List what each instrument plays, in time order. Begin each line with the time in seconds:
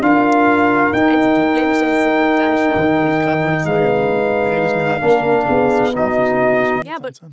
0.00 tuba D4, trombone F4, horn A#4, trumpet F5
0.92 tuba D#4, trombone D#4, trumpet G5
2.75 tuba D#3
3.64 tuba G#3, horn B4, trumpet F5
5.00 tuba A#3, trombone D4, horn A#4
5.46 tuba B3, horn G#4
5.91 trombone D#4, horn F#4, trumpet D#5